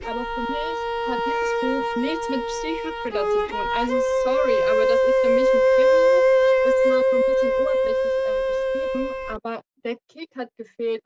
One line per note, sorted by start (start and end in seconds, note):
0.02 3.10 A#4
3.10 3.49 G#4
3.51 3.88 A#4
3.88 9.34 C5